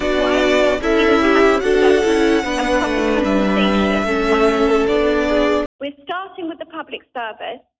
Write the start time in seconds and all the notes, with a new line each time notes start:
0.00 B3 D4 F#4 D5
0.81 C#4 E4 A4 E5
1.21 G4
1.59 D4 F#4 A4 F#5
2.04 C#4 E4
2.43 B3 D4 B4
2.84 A3
3.23 G3 E5
4.02 A3 C#4 A4
4.87 B3 D4 D5
5.27 G#4